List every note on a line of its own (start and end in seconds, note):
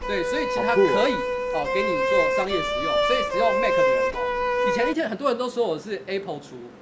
0.02 1.64 B4
1.64 2.46 C5
2.48 3.30 D5
3.30 4.12 C5
4.14 4.93 B4